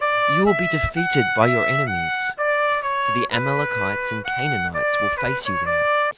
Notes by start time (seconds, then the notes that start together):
0.00 D5
0.46 E5
0.95 F#5
1.41 E5
1.87 F#5
2.37 D5
2.82 C#5
3.31 B4
4.24 F#5
4.73 D5
5.17 B4
5.45 C#5
5.65 D5